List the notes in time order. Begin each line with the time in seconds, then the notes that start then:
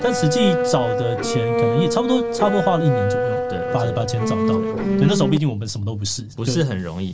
0.00 B3
1.20 A#3
2.43 B3
4.19 A3
4.80 G3